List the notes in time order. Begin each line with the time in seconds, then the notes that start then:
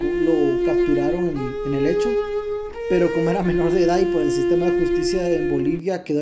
0.00 F4
1.35 G#4
2.74 A#4
3.42 F4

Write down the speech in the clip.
lo capturaron en, en el hecho pero como era menor de edad y por el sistema de justicia en Bolivia quedó